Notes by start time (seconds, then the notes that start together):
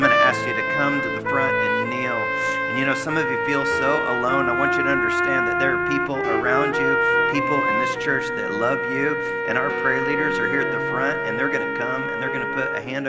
0.00 D5
0.31 C5
1.24 B4
1.84 C5
3.08 A#4
4.27 F4
6.13 G4
6.44 G#4
6.72 A#4
7.33 C5
7.95 A#4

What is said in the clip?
going to ask you to come to the front and kneel. And you know, some of you feel so alone. I want you to understand that there are people around you, people in this church that love you, and our prayer leaders are here at the front, and they're going to come and they're going to put a hand